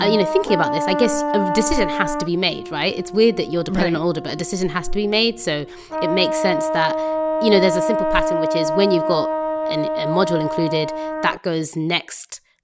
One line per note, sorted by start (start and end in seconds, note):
0.00 0.45 D#4
0.48 2.28 D4
2.28 5.90 F4
5.90 11.36 D#4